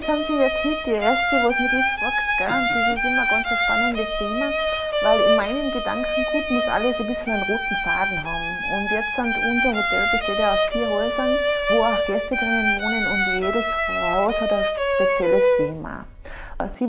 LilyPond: \new Staff \with { instrumentName = "violin" } { \time 4/4 \tempo 4 = 122 dis''2 f''4 g''4 | gis''4 f''4 g''4 f''4 | dis''2 d''4 dis''4~ | dis''2~ dis''8. g''4~ g''16~ |
g''8. gis''2 g''4 f''16~ | f''8. dis''4 d''2~ d''16~ | d''4 g''4 fis''4~ fis''16 e''8.~ | e''4 dis''4 cis''4 b'4 | }